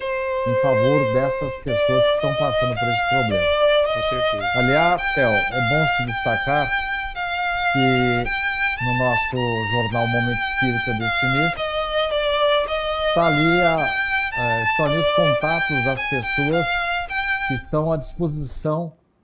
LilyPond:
\new Staff \with { instrumentName = "violin" } { \time 4/4 \tempo 4 = 109 c''2. d''4 | dis''4 f''4 d''4 dis''4 | f''4 g''4 f''4 g''4~ | g''4 f''2 g''4 |
a''4 ais''4 g''2 | f''4 dis''4 d''4 dis''4 | f''4 g''4 a''4 d''4 | g''4 gis''8 g''8 f''4 g''4 | }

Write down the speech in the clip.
em favor dessas pessoas que estão passando por esse problema. Com certeza. Aliás, Theo, é bom se destacar que no nosso jornal Momento Espírita deste mês, está ali a, uh, estão ali os contatos das pessoas que estão à disposição